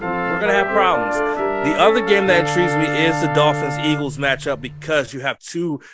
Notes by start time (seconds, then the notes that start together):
0.00 F3 C4 A4 F5
0.42 A#3 G4 E5
0.48 G3
0.67 A3 C4
0.90 A#3 D4 F4 D5
1.13 A3
1.35 G3 A#4 E5
1.78 A3 C#4 A4
2.05 F5
2.26 D3 D4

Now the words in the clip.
we're going to have problems. The other game that intrigues me is the Dolphins Eagles matchup because you have two